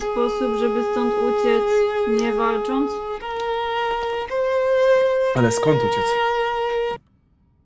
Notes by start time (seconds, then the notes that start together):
0.00 G#4
3.20 A#4
4.29 C5
5.36 A#4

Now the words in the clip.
sposób, żeby stąd uciec nie walcząc? Ale skąd uciec?